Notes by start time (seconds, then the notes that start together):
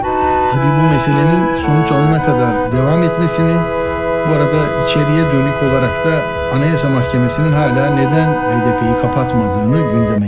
0.00 D#4 F#4 B4 A5
0.55 E4 G#5
1.10 E3
1.61 A3 C#5 F#5
2.16 B3 D#4 B4
2.68 E3 G#4 E5
7.52 B3 D#4 F#5
9.67 G#4 D#5